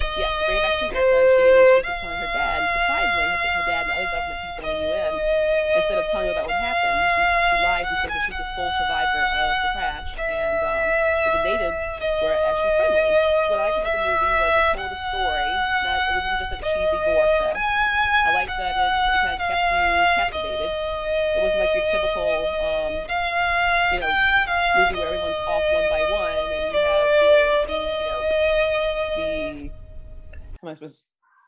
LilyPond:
\new Staff \with { instrumentName = "violin" } { \time 4/4 \tempo 4 = 65 dis''4 c''4 f''2~ | f''4 dis''2 f''4~ | f''8 fis''16 gis''16 fis''2 e''4~ | e''4 dis''2 e''4 |
fis''2 dis''4 gis''4 | fis''4 f''4 dis''2~ | dis''4 f''4 g''8 f''8 dis''4~ | dis''4 d''4 dis''2 | }